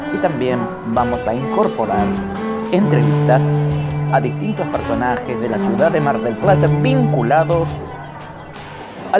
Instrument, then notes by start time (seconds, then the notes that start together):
double bass
0.00 D4
0.48 F#3
0.95 B3
1.39 A3
1.89 G3
2.37 A3
2.81 D3
4.55 D4
4.81 C#4
5.04 B3
5.24 A3
5.50 G3
5.94 A3
6.41 D3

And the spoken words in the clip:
Y también vamos a incorporar entrevistas a distintos personajes de la ciudad de Mar del Plata vinculados a